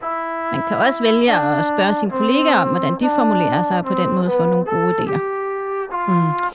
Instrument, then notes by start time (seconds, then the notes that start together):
trombone
0.01 E4
1.26 D4
2.09 C4
3.00 D4
3.83 C4
4.25 B3
4.66 A4
5.07 G4
5.91 F4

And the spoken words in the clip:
Man kan også vælge at spørge sine kollegaer om, hvordan de formulerer sig, og på den måde få nogle gode idéer. Mm.